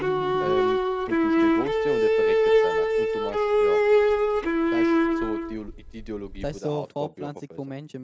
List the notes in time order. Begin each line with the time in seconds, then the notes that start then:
0.00 F#4
1.09 E4
1.66 A4
3.31 G#4
4.44 E4